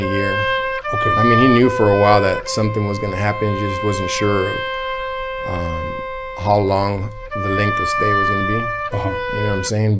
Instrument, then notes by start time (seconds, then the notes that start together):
oboe
0.00 C5
0.83 D5
1.61 B4
2.44 C5
7.30 D5
8.91 B4